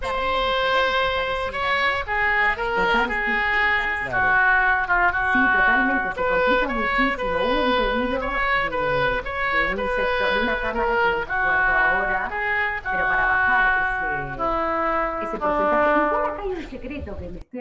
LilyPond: \new Staff \with { instrumentName = "oboe" } { \time 4/4 \tempo 4 = 117 c''2. cis''4 | gis'4 ais'4 gis'2 | fis'4. f'8 fis'2 | b'4 cis''4 b'2 |
cis''4 b'4 cis''4 b'4~ | b'4 ais'4 fis'2 | gis'4 fis'2. | e'2 d'2 | }